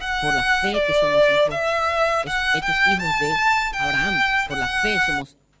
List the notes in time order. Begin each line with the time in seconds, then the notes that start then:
0.00 F#5
0.73 D5
1.51 E5
2.26 F#5
2.61 G5
2.99 A5
3.73 G5
4.50 F#5